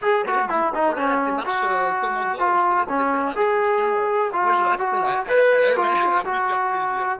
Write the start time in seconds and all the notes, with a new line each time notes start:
0.02 G#4
0.26 F#4
0.49 E4
0.74 D#4
0.96 C#4
1.45 F#4
2.38 F4
2.88 C#4
3.35 G#4
4.32 F4
4.78 F#4
5.28 B4
5.76 F4
6.24 F#4